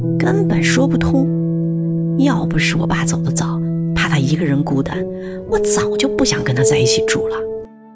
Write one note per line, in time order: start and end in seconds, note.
0.00 4.91 E3
4.93 5.47 F#3
5.47 6.55 G#3
6.55 7.64 A3